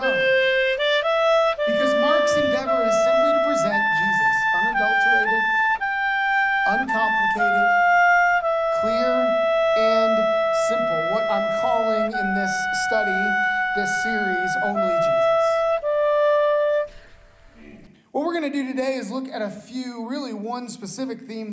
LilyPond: \new Staff \with { instrumentName = "clarinet" } { \time 4/4 \tempo 4 = 114 c''4. d''8 e''4 d''4~ | d''4 e''2 a''4~ | a''4 g''4 a''4 g''4~ | g''4 a''4 f''2 |
e''1~ | e''2. fis''4~ | fis''1 | e''2 d''2 | }